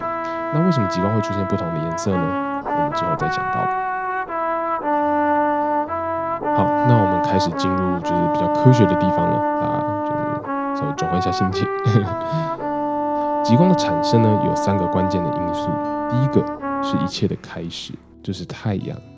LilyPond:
\new Staff \with { instrumentName = "trombone" } { \time 4/4 \tempo 4 = 112 e'1 | cis'4 d'8 e'8 fis'2 | e'4 d'2 e'4 | d'2 cis'4 d'4~ |
d'2.~ d'8 cis'8~ | cis'8 fis'4 g'4 e'4 d'8~ | d'1~ | d'2. cis'4 | }